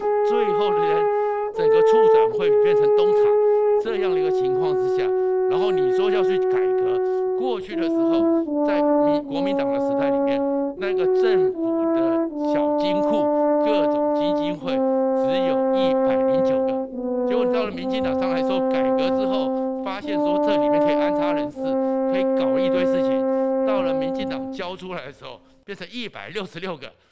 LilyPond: \new Staff \with { instrumentName = "horn" } { \time 4/4 \tempo 4 = 78 gis'2 a'4 gis'4~ | gis'4 fis'2.~ | fis'2 e'4 d'4 | cis'2 fis'4 e'4 |
d'2. c'4~ | c'2 b4 c'4~ | c'2 d'2 | c'1 | }